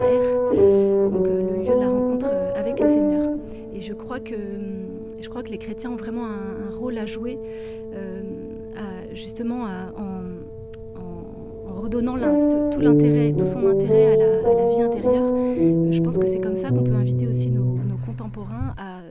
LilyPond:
\new Staff \with { instrumentName = "tuba" } { \time 4/4 \tempo 4 = 108 b4 g4 fis4 b4 | cis'4 d'4 a2~ | a1~ | a1~ |
a1~ | a2 d'4 d4 | fis8 g8 a4 ais4 b4 | e4 fis4 b,2 | }